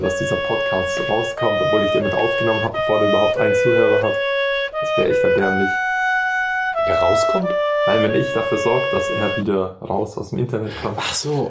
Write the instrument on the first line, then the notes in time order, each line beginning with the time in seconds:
clarinet
0.02 C#5
1.36 D#5
2.01 C#5
2.72 D#5
3.35 B4
4.02 C#5
4.72 D#5
5.07 B4
5.39 F#5
6.74 E5
7.42 D5
8.07 C#5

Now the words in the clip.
dass dieser Podcast rauskommt, obwohl ich den mit aufgenommen habe, bevor der überhaupt einen Zuhörer hat. Das wäre echt erbärmlich. Wenn der rauskommt? Nein, wenn ich dafür sorge, dass er wieder raus aus dem Internet kommt, Ach so,